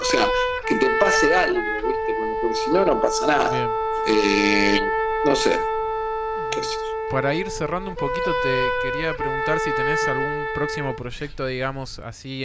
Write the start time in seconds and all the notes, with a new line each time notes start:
0.00 B4
0.63 A4
1.53 G#4
1.82 A4
7.96 B4
9.18 A4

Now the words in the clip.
O sea, que te pase algo, ¿viste? Porque si no, no pasa nada. Eh, no sé. ¿Qué sé yo? Para ir cerrando un poquito, te quería preguntar si tenés algún próximo proyecto, digamos, así